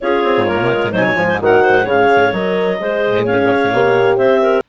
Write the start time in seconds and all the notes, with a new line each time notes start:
0.00 C#4 F4 G#4 C#5
0.23 C4
0.46 A#3 A#4
0.72 G#3
0.92 F#3 D#4 C5 G#5
1.03 C#5
1.15 F3 F4
1.28 C5
1.40 D#3 F#4 A#4 F#5
1.63 C5
1.84 C#3 G#4 C#5 F5
2.32 F#3 A#4 D#5
2.80 G#3 G#4 C5
3.24 C#4 C#5 F5
3.72 A#3 G4
4.17 C4 C5 E5
4.41 A#4